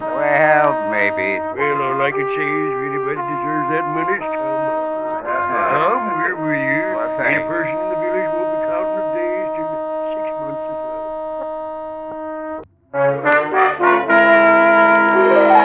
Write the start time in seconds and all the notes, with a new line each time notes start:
0.00 D#4
1.59 F4
2.11 G4
3.15 F4
4.19 D#4
5.25 F4
6.32 D#4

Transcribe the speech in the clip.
Well, maybe. Well, all I can say is if anybody deserves that money, it's Tom Barlow. That's right. Tom, we're with you. Well, Any person in the village won't be counting the days till six months is up.